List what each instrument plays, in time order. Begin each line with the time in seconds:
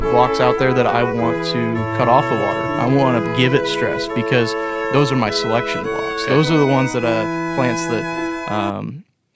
0.00 tuba A3, saxophone C#4, trumpet E4, violin A4
0.55 tuba G#3, saxophone B3
0.62 violin B4
0.84 trumpet F#4
1.14 tuba E3, saxophone E4, trumpet G#4
1.73 tuba A2, trumpet A4, violin C#5
2.02 tuba B2
2.31 tuba C#3
2.65 tuba D3
2.87 tuba E3, trumpet G#4, violin B4
3.49 tuba G#3, trumpet B4
4.06 tuba A3, trumpet A4, violin C#5
5.24 tuba G#3, trumpet B4, violin E5
5.80 tuba A3, trumpet C#5, violin F#5
6.41 tuba B3, saxophone D#4, trumpet B4
6.98 tuba E3, saxophone E4, violin G#5
8.16 tuba E4